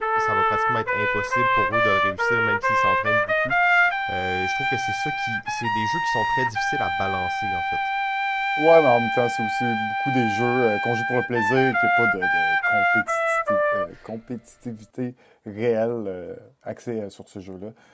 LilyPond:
\new Staff \with { instrumentName = "trumpet" } { \time 4/4 \tempo 4 = 138 a'2 b'4 c''4 | d''4 ais'4 c''4 d''8 dis''8 | f''4 g''2.~ | g''8 gis''8 ais''2 g''4~ |
g''1~ | g''1~ | g''2 a''8 g''8 f''4 | g''4 f''4 e''4 d''4 | }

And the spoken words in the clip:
ça va pratiquement être impossible pour eux de le réussir, même s'ils s'entraînent beaucoup. Euh, je trouve que c'est ça qui. C'est des jeux qui sont très difficiles à balancer, en fait. Ouais, mais en même temps, c'est aussi beaucoup des jeux euh, qu'on joue pour le plaisir, qu'il n'y a pas de, euh, compétitivité réelle axée sur ce jeu-là.